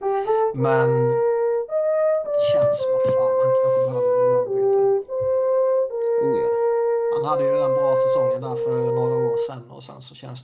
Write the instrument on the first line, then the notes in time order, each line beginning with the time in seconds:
horn
0.01 G4
0.25 A4
0.58 A#4
1.68 D#5
2.25 D5
2.79 C5
3.91 B4
4.46 G4
5.08 C5
5.90 A#4
7.27 C5
8.41 A#4